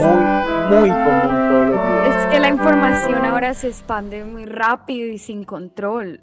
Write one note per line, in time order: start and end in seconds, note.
0.00 0.43 G3
0.00 0.43 D4
0.00 0.87 B4
0.00 0.45 G5
0.43 0.86 G#3
0.43 0.64 E4
0.43 0.85 E5
0.66 0.87 D4
0.85 1.07 A3
0.85 1.72 C4
0.85 1.27 A4
0.85 1.28 F5
1.07 1.28 B3
1.27 1.72 C4
1.27 1.70 G4
1.27 1.71 E5
1.71 2.57 F#3
1.71 2.57 A3
1.71 2.56 A4
1.71 2.13 D5
2.13 2.56 C5
2.56 3.00 G3
2.56 2.99 D4
2.56 3.41 G4
2.56 3.00 B4
3.00 3.42 E3
3.00 3.44 C4
3.00 3.43 C5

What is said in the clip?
muy, muy común todos los días. Es que la información ahora se expande muy rápido y sin control.